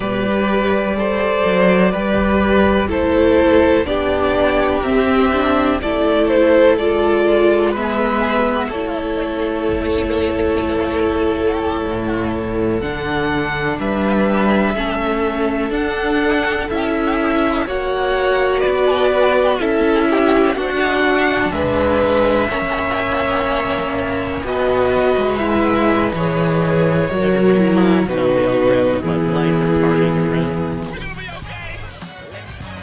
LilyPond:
<<
  \new Staff \with { instrumentName = "violin" } { \time 4/4 \tempo 4 = 62 d''2. c''4 | d''4 e''4 d''8 c''8 d''4 | e''4 cis''2.~ | cis''4~ cis''16 fis''4 e''4.~ e''16~ |
e''16 fis''4 e''4 fis''4 d''8.~ | d''16 e''4 fis''4 e''4.~ e''16~ | e''4~ e''16 dis''4 e''8. cis''4~ | cis''4 b'4 gis'2 | }
  \new Staff \with { instrumentName = "violin" } { \time 4/4 b'4 c''4 b'4 a'4 | g'2 a'2 | b'4 a'2.~ | a'2~ a'16 b'4 a'8.~ |
a'2~ a'16 cis''4 b'8.~ | b'16 a'8 g'8 fis'4 b'4 cis''8.~ | cis''4~ cis''16 b'2~ b'8. | ais'4 fis'4 e'2 | }
  \new Staff \with { instrumentName = "viola" } { \time 4/4 g'4 a'4 g'4 e'4 | d'4 c'8 d'8 e'4 f'4 | b4 e'2.~ | e'4~ e'16 d'2 cis'8.~ |
cis'16 d'4 e'4 fis'4.~ fis'16~ | fis'16 e'4 d'2 cis'8.~ | cis'4~ cis'16 fis'4 e'8. gis'4 | fis'8 e'8 dis'4 b2 | }
  \new Staff \with { instrumentName = "cello" } { \time 4/4 g4. fis8 g4 a4 | b4 c'4 a4 gis4~ | gis4 a2.~ | a16 a,4 d4 g4 a8.~ |
a16 d'4 cis'4 ais4 b8.~ | b16 cis'4 d'4 gis4 ais8.~ | ais4~ ais16 b8. gis4 e4 | fis4 b,4 e2 | }
>>